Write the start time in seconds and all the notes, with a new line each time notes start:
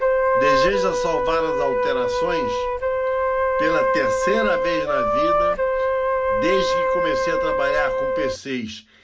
0.00 C5
0.70 B4
2.80 C5
4.86 D5
5.57 C5